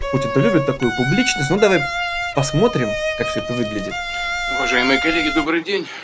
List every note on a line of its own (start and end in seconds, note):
0.01 0.79 C#5
0.79 1.57 F#5
1.57 2.34 F5
2.34 3.90 D#5
3.90 5.45 F5